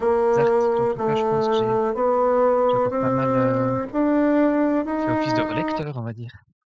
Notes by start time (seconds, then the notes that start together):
0.00 A#3
0.97 A3
1.94 B3
2.89 C4
3.92 D4
4.85 D#4